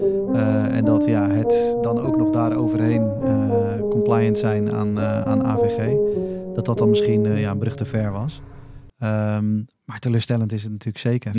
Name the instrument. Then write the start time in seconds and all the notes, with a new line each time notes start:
tuba
0.00 G3
0.27 C4
0.83 D4
1.43 A#3
2.03 D#4
2.90 C#4
3.21 C4
3.48 A#3
3.78 G#3
4.97 C#4
5.25 C4
5.54 A#3
5.85 G#3
6.13 F#3
6.75 G#3
7.31 C#3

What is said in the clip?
Eh, en dat ja, het dan ook nog daar overheen compliant zijn aan, aan AVG. Dat dat dan misschien ja, een brug te ver was. Ehm, maar teleurstellend is het natuurlijk zeker.